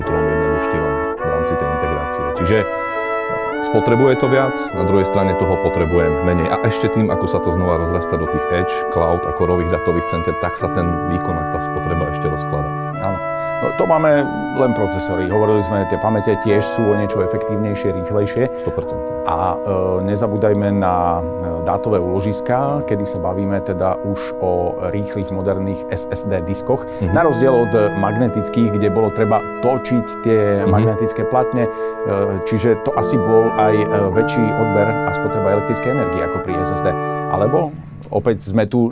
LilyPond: <<
  \new Staff \with { instrumentName = "trumpet" } { \time 4/4 \tempo 4 = 51 a'4 d''4 e''4 fis''4 | e''2 d''2 | cis''4 d''2 e''4 | fis''4 a''4 gis''8 fis''4.~ |
fis''1~ | fis''2. gis''4 | e''2 cis''2 | d''4 f''4 e''4 d''4 | }
  \new Staff \with { instrumentName = "horn" } { \time 4/4 e'4 b'4. a'4. | b'4 a'4. gis'8 a'4~ | a'1~ | a'2 cis''4 b'4~ |
b'1~ | b'1~ | b'2 a'2~ | a'1 | }
  \new Staff \with { instrumentName = "trombone" } { \time 4/4 cis'4 fis'4 e'4 d'8 cis'8 | d'4 cis'4 d'8 e'8 fis'4 | e'4 fis'2 e'4 | d'4 e'2. |
dis'1~ | dis'2. e'4~ | e'1 | a4 d'4. cis'8 fis'4 | }
  \new Staff \with { instrumentName = "tuba" } { \time 4/4 a4 b4 cis'4 d'4 | g4 a4 b4 a4~ | a4 d2 cis'4 | d'4 cis'4 b8 a8 b4~ |
b1~ | b2. e4 | gis2 a2 | f8 e8 d4 a4 d4 | }
>>